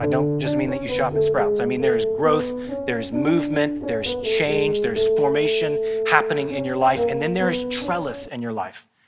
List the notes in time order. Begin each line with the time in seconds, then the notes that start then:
0.00 D3
0.43 D4
0.67 C#4
0.88 B3
1.12 A3
1.34 G#3
1.79 A3
2.23 B3
2.68 C#4
3.13 D4
3.82 C#4
4.05 B3
4.23 A3
4.47 G#3
4.94 A3
6.49 C#4
6.96 A#3
7.38 B3
7.81 C#4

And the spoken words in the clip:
I don't just mean that you shop at Sprouts. I mean, there is growth, there is movement, there's change, there's formation happening in your life, and then there is trellis in your life.